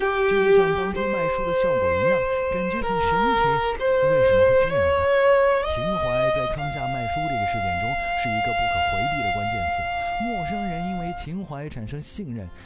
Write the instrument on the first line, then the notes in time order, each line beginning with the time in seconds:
violin
0.00 G4
0.95 C5
2.82 A#4
3.79 C5
4.70 C#5
5.62 D#5
6.57 F5